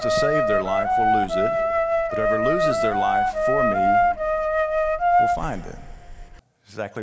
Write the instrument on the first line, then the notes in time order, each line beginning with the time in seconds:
flute
0.00 D#5
0.64 E5
0.84 F#5
1.28 E5
2.09 D#5
2.70 E5
2.91 F#5
3.33 D#5
3.73 F5
4.16 D#5
4.98 F5